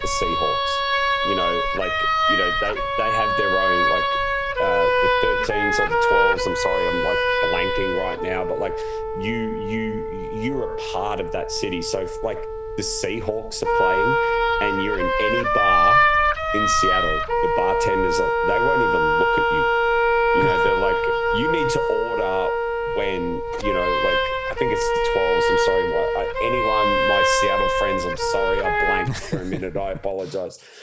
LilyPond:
\new Staff \with { instrumentName = "oboe" } { \time 4/4 \tempo 4 = 66 cis''2 dis''4 cis''4~ | cis''4 b'4 gis'8 ais'8 b'4~ | b'4 a'2.~ | a'2. ais'4~ |
ais'8 c''8 d''4 dis''4 ais'4~ | ais'1~ | ais'2 c''4 ais'4~ | ais'4 c''2 ais'8 gis'8 | }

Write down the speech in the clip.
the Seahawks. You know, like you know they they have their own like uh, the 13s or the 12s. I'm sorry, I'm like blanking right now, but like you you you're a part of that city. So if like the Seahawks are playing and you're in any bar in Seattle, the bartenders are, they won't even look at you. You know, they're like, you need to order when you know like i think it's the 12s i'm sorry what I, anyone my seattle friends i'm sorry i blanked for a minute i apologize